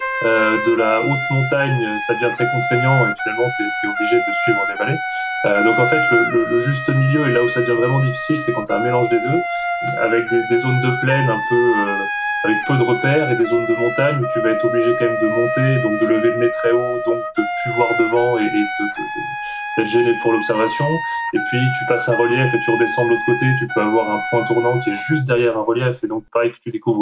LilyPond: \new Staff \with { instrumentName = "trumpet" } { \time 4/4 \tempo 4 = 76 c''4 f''4 gis''4 f''4 | fis''4 f''4 fis''4 f''4 | dis''2. f''4~ | f''4 fis''4 a''4 gis''4 |
fis''4 e''4 dis''2~ | dis''2 f''4 fis''4 | gis''2 ais''4 fis''4 | gis''2 fis''2 | }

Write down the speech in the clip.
Euh, de la haute montagne, ça devient très contraignant et finalement, tu es, obligé de suivre des vallées. Euh, donc en fait, le, le, le, juste milieu et là où ça devient vraiment difficile, c'est quand tu as un mélange des deux, avec des, des zones de plaine un peu euh, avec peu de repères et des zones de montagne où tu vas être obligé quand même de monter, donc de lever le nez très haut, donc de plus voir devant et, de, de, d'être gêné pour l'observation. Et puis tu passes un relief et tu redescends de l'autre côté, tu peux avoir un point tournant qui est juste derrière un relief et donc pareil que tu découvres